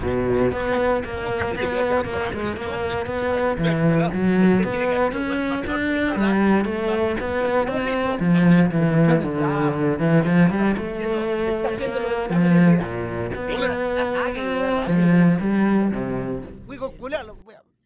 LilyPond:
\new Staff \with { instrumentName = "cello" } { \time 4/4 \tempo 4 = 117 b,4 b4 ais4 b4 | ais8 gis8 ais4 b4 e4 | fis4 b4 cis'4 d'4 | g4 a4 b4 c'4 |
f4 e4 d4. e8 | f8 g8 a2 ais4 | f4 ais,4 b2 | c'4 f4 g4 c4 | }